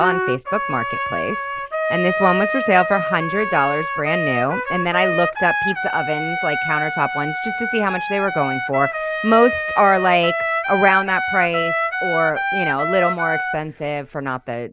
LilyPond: \new Staff \with { instrumentName = "trumpet" } { \time 4/4 \tempo 4 = 141 fis'4 cis''2. | dis''2.~ dis''8 cis''8~ | cis''4. dis''4 b'8 cis''8 dis''8~ | dis''8 gis''4 fis''2~ fis''8~ |
fis''2~ fis''8 gis''4 fis''8~ | fis''8 e''8 dis''2. | e''4 g''4 fis''4 e''4 | fis''4 g''4 e''4 fis''4 | }